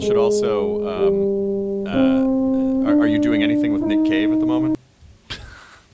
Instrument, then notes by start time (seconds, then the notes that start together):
tuba
0.00 G#3
0.97 G3
1.93 C4
2.84 D4
3.81 D#4